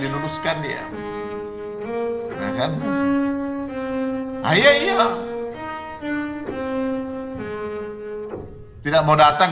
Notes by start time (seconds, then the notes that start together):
0.00 D#4
0.92 G#3
1.85 A#3
2.33 C4
2.79 C#4
3.68 C4
4.62 A#3
5.54 D#4
6.00 D4
6.50 C4
7.38 G#3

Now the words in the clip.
diluluskan dia. Nah kan? Ah, iya, iya. Tidak mau datang